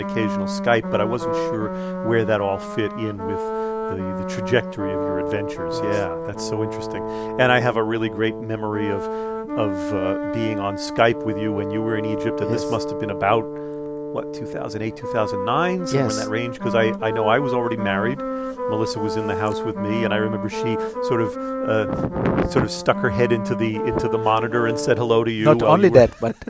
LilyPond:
\new Staff \with { instrumentName = "bassoon" } { \time 4/4 \tempo 4 = 76 g4 fis8 e8 fis4 gis4 | a4 fis4 d4 e4 | a,2. a4 | d'2 d2~ |
d2. b4 | c'4 g8 a8 b8 g8 c'8 b8 | a4 g4 a8 b8 c'4 | f4 g4 a4 d4 | }